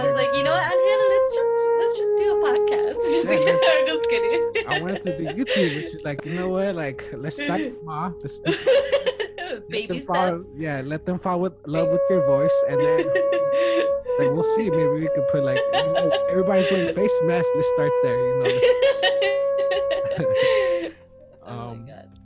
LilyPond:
\new Staff \with { instrumentName = "horn" } { \time 4/4 \tempo 4 = 92 cis''4 c''4 ais'4 gis'4~ | gis'8 ais'8 c''4 ais'4 gis'4~ | gis'1~ | gis'1~ |
gis'2 cis''4. b'8 | cis''4. b'8 a'8 b'8 cis''4~ | cis''2 b'2~ | b'4 cis''2 c''4 | }